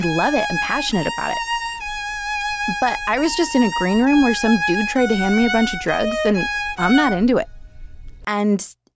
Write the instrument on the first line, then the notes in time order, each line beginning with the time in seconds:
violin
0.00 G#5
0.92 A#5
1.80 G#5
3.16 A#5
4.06 G#5
4.95 F#5
5.87 D#5
6.34 G#5
6.76 F#5